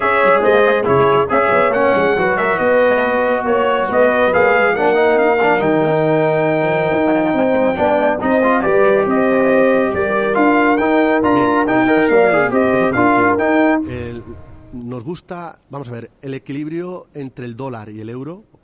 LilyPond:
<<
  \new Staff \with { instrumentName = "trumpet" } { \time 4/4 \tempo 4 = 139 e''4 dis''4 cis''4 e''4 | fis''4. e''8 dis''2 | cis''4 dis''4 f''4 fis''4 | f''4 g''2.~ |
g''2. dis''4 | d''4 dis''2 d''4 | f''4 g''4 ais''4 g''4 | f''4 dis''4 f''4 g''4 | }
  \new Staff \with { instrumentName = "horn" } { \time 4/4 cis''4 c''4 gis'4 cis''4~ | cis''4 b'8 ais'8 b'2 | cis''4 b'2 ais'4~ | ais'1~ |
ais'4 c''4 d''4 c''4 | b'4 c''2 ais'4~ | ais'2.~ ais'8 dis''8 | d''4 c''4 ais'2 | }
  \new Staff \with { instrumentName = "trombone" } { \time 4/4 gis'2 e'4 gis'4 | cis'4 fis'2.~ | fis'2 gis'4 d'8 dis'8~ | dis'8 d'8 dis'2.~ |
dis'2 d'4 dis'8 f'8 | g'1 | f'4 dis'4 f'4 dis'8 ais'8~ | ais'8 gis'8 g'4 f'4 dis'4 | }
  \new Staff \with { instrumentName = "tuba" } { \time 4/4 cis'4 gis4 cis4 cis'8 b8 | ais8 gis8 fis4 b2 | ais4 b4 ais8 gis8 ais4~ | ais4 dis2. |
dis'4 c'4 b4 c'4 | g4 c'2 g4 | d'4 dis'4 d'4 dis'4 | ais4 c'4 d'4 dis'4 | }
>>